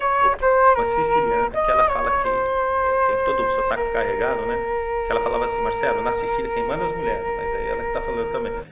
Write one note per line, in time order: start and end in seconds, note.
0.00 0.35 C#5
0.41 0.74 C5
0.74 1.49 A#4
1.53 1.88 D#5
1.88 2.24 C#5
2.24 3.74 C5
3.75 8.62 A#4